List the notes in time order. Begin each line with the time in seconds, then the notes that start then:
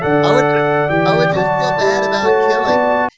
0.00 D3 A4 D5 F#5
0.88 E3 G4 G5
1.34 F#3 F#4 A5
1.77 G3 E4
2.21 A3 F#4 C#5
2.63 B3 D5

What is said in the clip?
I would I would just feel bad about killing him.